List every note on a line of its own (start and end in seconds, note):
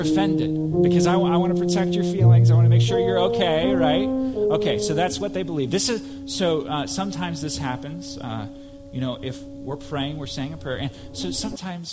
0.00 0.72 D#3
0.72 2.17 F3
2.19 2.88 A#2
2.88 3.60 A#3
3.61 4.34 C4
4.34 5.06 G#3
5.06 11.56 C#4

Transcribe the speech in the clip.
offended because I, I want to protect your feelings. I want to make sure you're okay, right? Okay, so that's what they believe. This is so. Uh, sometimes this happens. Uh, you know, if we're praying, we're saying a prayer. And so sometimes